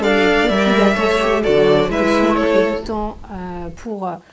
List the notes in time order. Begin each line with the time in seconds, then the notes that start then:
0.00 D4 A4 D5 F5
0.49 G3 A#4 E5
0.94 A3 A4 C#5
1.20 G4
1.42 D3 F#4 A4 D5
1.88 G#3 E4 B4 E5
2.35 A3 A4 C#5